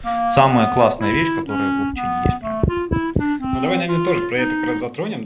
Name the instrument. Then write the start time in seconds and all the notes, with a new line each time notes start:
clarinet
0.03 A#3
0.47 B3
0.98 E4
1.46 C#4
1.94 B3
2.40 A3
2.66 F4
2.88 E4
3.16 D4
3.38 C4
3.85 F4
4.35 D#4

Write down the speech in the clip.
самая классная вещь, которая в блокчейне есть прямо. Ну, давай, наверное, тоже про это как раз затронем.